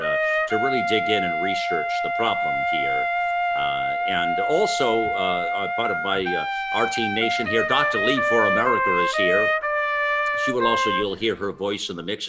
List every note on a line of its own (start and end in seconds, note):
0.00 0.48 D#5
0.49 6.25 F5
6.25 7.20 G5
7.20 7.44 F5
7.45 7.69 D#5
7.69 7.93 D5
7.93 8.16 D#5
8.16 8.64 D5
8.65 9.12 C5
9.12 9.60 D#5
9.62 10.58 D5
10.59 11.07 C5